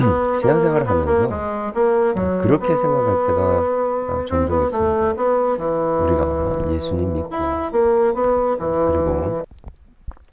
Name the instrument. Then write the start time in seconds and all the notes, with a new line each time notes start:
bassoon
0.00 B3
0.41 A#3
0.85 B3
1.06 A#3
1.29 G#3
1.74 A#3
2.14 F#3
2.59 B3
4.29 C4
4.48 B3
4.71 A3
5.16 B3
5.57 E3
7.30 E4
7.72 A#3
8.14 B3
8.58 E3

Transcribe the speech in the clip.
신앙생활을 하면서 아, 그렇게 생각할 때가 아, 종종 있습니다. 우리가 예수님 믿고 어, 그리고